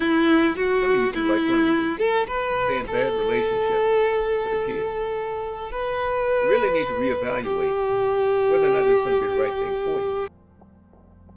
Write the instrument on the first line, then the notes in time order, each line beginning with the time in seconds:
violin
0.00 E4
0.56 F#4
1.14 E4
1.98 A4
2.27 B4
2.87 A4
5.71 B4
7.43 G4